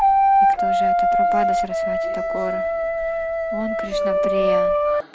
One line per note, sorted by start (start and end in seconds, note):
0.00 0.56 G5
0.56 1.67 F5
1.68 3.89 E5
3.89 5.01 D5